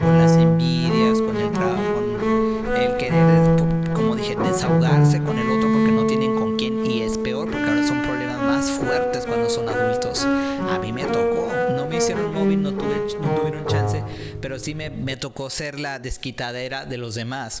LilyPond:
\new Staff \with { instrumentName = "double bass" } { \time 4/4 \tempo 4 = 136 e2 a4 gis8 fis8 | gis4 a4 b4 e4~ | e4 a8 gis8 fis8 e8 d4 | a1~ |
a4 d'2 cis'4 | b4 ais4 b4 cis'4 | fis4 ais4 b4 ais8 gis8 | g4 gis4 dis4 gis,4 | }